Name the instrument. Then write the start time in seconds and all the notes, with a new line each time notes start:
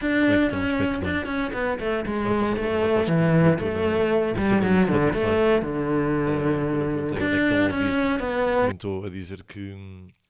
cello
0.01 D4
0.50 C#4
1.04 D4
1.25 C#4
1.53 B3
1.79 A3
2.05 G#3
2.56 A3
3.07 E3
3.59 A3
4.37 G3
4.62 F#3
4.87 D3
5.13 A3
5.62 D3
7.20 D4
7.70 C#4
8.19 B3